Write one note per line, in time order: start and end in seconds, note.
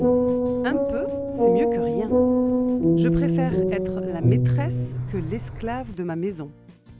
0.00 0.70 B3
0.70 1.38 C#4
1.38 2.08 A#3
2.10 2.80 B3
2.80 3.50 E3
3.51 4.22 F#3
4.22 4.93 B2